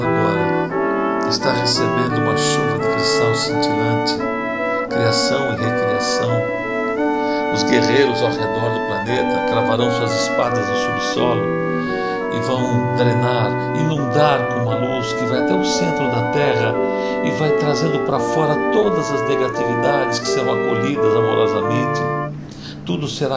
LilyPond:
<<
  \new Staff \with { instrumentName = "trumpet" } { \time 4/4 \tempo 4 = 86 b'4 a'4 b'8 cis''8 d''4 | e''4 fis''4 e''4 fis''4 | d''4 e''4 fis''4. g''8 | a''4 g''4 fis''8 e''8 d''4 |
cis''2 b'2 | d''4 e''4 fis''2 | e''2 d''4 cis''4 | d''4 e''4 cis''4 d''4 | }
  \new Staff \with { instrumentName = "horn" } { \time 4/4 g'8 fis'8 e'4 fis'8 g'8 a'4~ | a'2~ a'8 b'8 cis''4 | b'4. a'2~ a'8~ | a'4 b'4 cis''4 b'4~ |
b'4 ais'4 fis'2 | b'4. a'4. b'4~ | b'4 a'8 g'8 f'8 g'8 a'8 g'8 | f'4 ais'4 a'2 | }
  \new Staff \with { instrumentName = "trombone" } { \time 4/4 e'8 d'8 cis'4 d'8 e'8 fis'4 | cis'4 d'4 e'4 cis'4 | fis'4 e'4 d'2 | e'4 d'4 cis'4 fis'4 |
g'4 fis'8 e'8 d'2 | fis'4 e'4 d'2~ | d'4 cis'4 d'4 e'4 | d'4 g'4 e'4 f'4 | }
  \new Staff \with { instrumentName = "tuba" } { \time 4/4 e4 g4 fis8 e8 d4 | a4 d'4 cis'4 ais4 | b4 cis'4 d'2 | cis'4 b4 ais4 b4 |
e4 fis4 b,2 | b4 cis'4 d'8 cis'8 b8 a8 | g4 a4 ais4 a4 | ais4 g4 a4 d4 | }
>>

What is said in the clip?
agora está recebendo uma chuva de cristal cintilante, criação e recriação. Os guerreiros ao redor do planeta cravarão suas espadas no subsolo e vão drenar, inundar com uma luz que vai até o centro da Terra e vai trazendo para fora todas as negatividades que serão acolhidas amorosamente. Tudo será